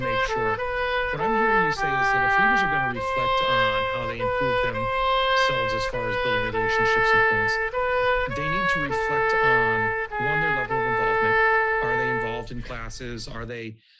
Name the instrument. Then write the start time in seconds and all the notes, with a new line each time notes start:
oboe
0.00 C5
0.28 A4
0.57 B4
1.18 A4
1.76 G4
2.94 C5
4.19 B4
4.73 C5
5.92 B4
6.52 A4
7.73 B4
8.29 C#5
8.89 A4
10.10 G#4
10.68 A4